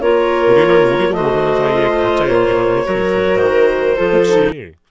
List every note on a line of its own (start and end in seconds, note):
0.00 1.11 A#3
0.00 1.13 F4
0.00 1.14 A#4
0.00 1.12 C#5
1.11 2.24 A3
1.11 1.70 F#4
1.11 2.86 C5
1.11 2.26 D#5
1.72 2.84 F4
2.26 2.85 A#3
2.26 3.37 C#5
2.84 3.41 F#3
2.84 3.96 F#4
2.84 3.96 A#4
3.37 3.98 D#3
3.37 4.50 C5
3.96 4.52 F3
3.96 4.25 F4
3.96 4.52 A4
4.28 4.52 D#4